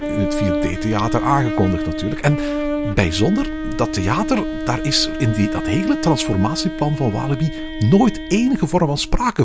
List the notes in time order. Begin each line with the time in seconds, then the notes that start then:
0.00 D4
0.72 D#4
2.22 D4
2.96 D#4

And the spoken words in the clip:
in het 4D-theater aangekondigd natuurlijk. En bijzonder, dat theater, daar is in die, dat hele transformatieplan van Walibi nooit enige vorm van sprake